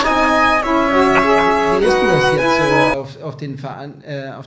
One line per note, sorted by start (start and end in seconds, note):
0.00 0.63 C4
0.00 0.59 D#4
0.00 0.62 D#5
0.00 0.62 G#5
0.62 1.78 C#4
0.62 0.92 E4
0.62 1.80 C#5
0.62 1.80 E5
0.92 1.22 F#4
1.23 1.81 G#4
1.78 2.37 D#4
1.78 2.39 F#4
1.78 2.94 B4
1.78 2.37 F#5
2.37 2.68 E4
2.37 2.94 E4
2.37 2.94 G#5
2.68 2.94 D#4